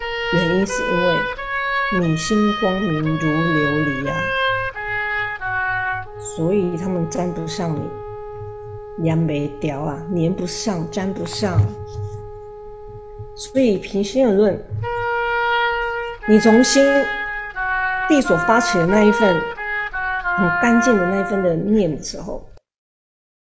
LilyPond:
\new Staff \with { instrumentName = "oboe" } { \time 4/4 \tempo 4 = 89 ais'4 b'4 cis''4 dis''4~ | dis''8 cis''4. c''4 gis'4 | fis'4 gis'2.~ | gis'1~ |
gis'1~ | gis'2 ais'2 | gis'2 fis'4 f'4 | ais'4 gis'8 fis'8 f'2 | }